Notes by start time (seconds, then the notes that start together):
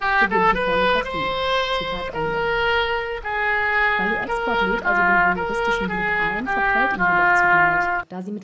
0.00 G4
0.30 A4
0.54 B4
1.04 C5
2.13 A#4
3.23 G#4
4.27 A#4
4.83 F4
5.35 A#4
5.88 G#4
6.45 G4
6.98 F4